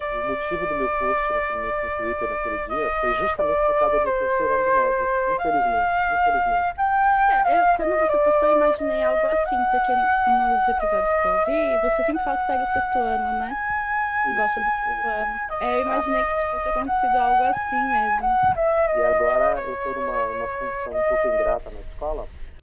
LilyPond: \new Staff \with { instrumentName = "flute" } { \time 4/4 \tempo 4 = 89 d''1 | dis''4 d''4 c''2 | f''2 g''4 f''8 dis''8 | d''4 dis''4 fis''2 |
dis''4 e''4 fis''2 | gis''2. dis''4~ | dis''4 fis''4 gis''4 fis''8 e''8 | dis''4 cis''2 dis''4 | }